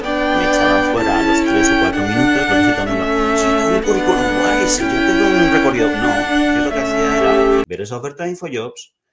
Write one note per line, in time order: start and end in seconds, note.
0.00 0.95 B3
0.00 0.97 D4
0.00 0.97 D5
0.00 0.96 G5
0.96 1.93 C#4
0.96 1.92 E4
0.96 7.16 A4
0.96 1.44 A5
1.45 1.92 G5
1.92 2.87 D4
1.92 2.88 D4
1.92 2.86 F#5
2.86 3.83 A3
2.86 3.82 C#4
2.86 3.81 E5
3.83 4.78 B3
3.83 4.78 D4
3.83 4.78 F#5
4.78 5.75 C#4
4.78 5.73 E4
4.78 5.73 G5
5.76 6.70 D4
5.76 6.72 D4
5.76 6.70 F#5
6.70 7.64 A3
6.70 7.64 C#4
6.70 7.64 E5
7.18 7.64 G4